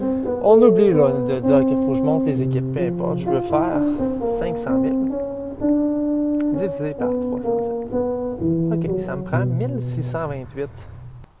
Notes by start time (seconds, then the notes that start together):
0.00 C4
0.25 B3
0.47 A3
0.92 B3
1.42 C4
2.35 C3
2.77 F3
3.26 F4
3.50 E4
3.71 D4
3.98 C4
4.20 A#3
4.67 C4
5.10 C#4
5.60 D4
6.53 C#4
6.98 B3
7.43 A#3
7.91 B3
8.40 E3
8.87 F#3
9.31 B2